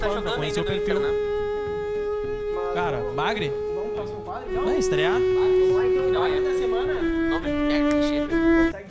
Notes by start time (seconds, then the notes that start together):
0.00 G#4
4.47 F#4
7.00 E4
7.43 D4
8.30 E4